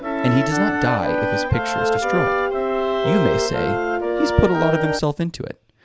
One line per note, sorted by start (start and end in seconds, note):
0.00 0.49 C#4
0.00 0.51 E4
0.00 1.01 A4
0.00 0.50 E5
0.49 0.99 D4
0.49 1.50 D4
0.49 1.00 F#5
1.01 1.51 B3
1.01 1.48 B4
1.01 1.52 G5
1.48 2.00 A3
1.48 2.00 A4
1.48 1.98 C5
1.48 2.52 F5
2.00 2.50 B3
2.00 3.50 G4
2.00 2.49 D5
2.49 3.02 C4
2.49 3.99 C5
2.49 3.52 E5
3.02 3.51 A#3
3.51 4.01 A3
3.51 4.49 F4
3.51 4.00 F5
4.00 4.50 A#3
4.00 4.99 A#4
4.00 4.50 D5
4.49 4.99 D#3
4.49 4.74 D#4
4.49 4.99 G5
4.76 4.99 D4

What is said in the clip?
and he does not die if his picture is destroyed. You may say, he's put a lot of himself into it,